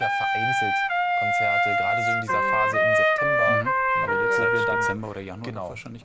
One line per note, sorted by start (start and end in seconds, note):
0.00 0.89 G5
0.89 2.26 F5
2.27 2.73 C5
2.73 3.17 D#5
3.17 3.63 D5
3.65 4.07 C5
4.07 4.98 A#4